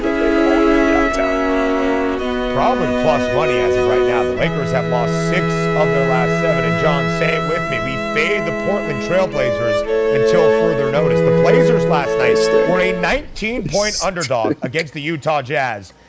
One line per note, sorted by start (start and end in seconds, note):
0.00 1.11 C#4
0.00 1.10 E4
0.00 1.09 G#4
0.00 2.18 E5
1.11 2.19 A#3
1.11 2.21 C#4
1.11 3.29 F#4
2.18 4.37 B3
2.18 3.27 B3
2.18 4.36 D#5
3.27 4.37 F#4
3.27 9.83 B4
4.36 7.66 E3
4.36 9.27 E5
4.43 7.63 G#4
7.63 9.85 G#3
7.63 13.08 E4
9.32 9.86 D5
9.84 10.94 A3
9.84 10.93 A4
9.84 10.94 C#5
10.94 12.02 E3
10.94 12.02 G#4
10.94 12.01 B4
12.01 13.11 A3
12.01 13.12 A4
12.01 13.10 C#5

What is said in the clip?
that they are all going to be out of town probably plus money as of right now. The Lakers have lost six of their last seven. And John, say it with me. We fade the Portland Trailblazers until further notice. The Blazers last night were a 19 point underdog against the Utah Jazz.